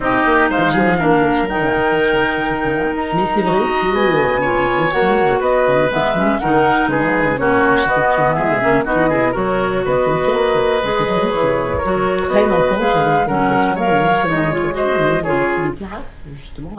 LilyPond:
<<
  \new Staff \with { instrumentName = "flute" } { \time 4/4 \tempo 4 = 122 dis''4 f''2 g''4~ | g''2 ais''2 | gis''2 fis''4 dis''4 | e''4 fis''4 b'4 cis''4 |
dis''4 e''4 dis''4 cis''4 | dis''2. cis''4~ | cis''4 dis''4 f''4 fis''4 | f''4 dis''8 cis''8 dis''4 cis''4 | }
  \new Staff \with { instrumentName = "oboe" } { \time 4/4 g'4 c''8 gis'8 ais'2~ | ais'2. dis''4~ | dis''4 cis''2 b'4~ | b'4 ais'4 gis'4 fis'4~ |
fis'4 gis'4 fis'8 gis'8 ais'4 | b'1 | ais'4 b'2 ais'4 | cis''2 c''4 gis'4 | }
  \new Staff \with { instrumentName = "clarinet" } { \time 4/4 dis'2 d'4 dis'4~ | dis'2. fis'4~ | fis'4 f'4 fis'2 | b8 cis'8 dis'2 cis'4 |
b4. cis'8 dis'8 e'8 fis'4~ | fis'2 gis'2 | fis'2 gis'4 cis'4 | ais'4 dis'8 f'8 fis'4 f'4 | }
  \new Staff \with { instrumentName = "bassoon" } { \time 4/4 c'8 ais8 gis8 f8 ais4 dis4~ | dis2 dis'2 | b2 ais4 b4 | gis4 dis4 gis4 ais4 |
b4 gis8 ais8 b4 fis4 | b4 ais4 gis8 fis8 e4 | fis4 b4 gis4 fis4~ | fis4 gis2 cis4 | }
>>